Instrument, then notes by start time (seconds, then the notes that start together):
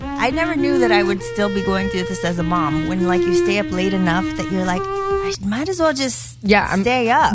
viola
0.00 C#4
0.31 D#4
0.57 F4
1.19 A#4
2.37 D#4
2.98 F4
3.55 D#4
4.74 G4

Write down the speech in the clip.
I never knew that I would still be going through this as a mom when like you stay up late enough that you're like I might as well just Yeah, I'm- stay up.